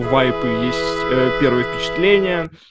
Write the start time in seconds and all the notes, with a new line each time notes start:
0.00 E3 G#4 B4 E5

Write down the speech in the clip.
вайп и есть э, первое впечатление,